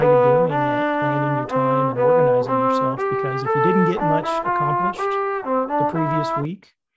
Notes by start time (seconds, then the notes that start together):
0.00 B3
0.49 D4
1.49 C4
1.95 B3
2.47 C4
2.97 G4
3.45 A4
3.99 D4
4.22 E4
4.44 F4
4.97 G4
5.44 C4
5.68 D4
5.95 E4